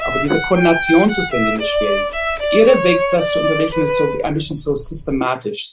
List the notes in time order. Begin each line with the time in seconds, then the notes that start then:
0.00 E5
0.27 F#5
0.54 G5
1.08 F#5
1.31 E5
1.59 D5
2.12 E5
2.39 D5
2.65 C#5
3.17 D5
3.71 B4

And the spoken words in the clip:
Aber diese Koordination zu finden ist schwierig. Ihre Weg, das zu unterrichten, ist so ein bisschen so systematisch.